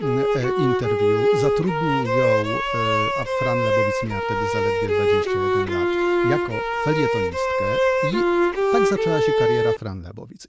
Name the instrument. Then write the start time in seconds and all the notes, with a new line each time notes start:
violin
0.00 G#4
0.42 F#4
0.82 G#4
1.67 A#4
2.05 C5
2.44 C#5
3.25 C5
4.09 A#4
4.88 G#4
5.26 F#4
5.68 F4
6.50 A#4
7.32 C5
8.12 F4
8.55 G4
8.96 A4